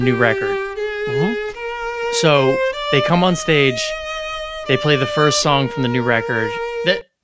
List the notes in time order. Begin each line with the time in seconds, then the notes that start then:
0.00 G4
0.75 G#4
1.54 A#4
2.33 C5
2.72 D5
3.12 D#5
4.65 D5
5.45 A#4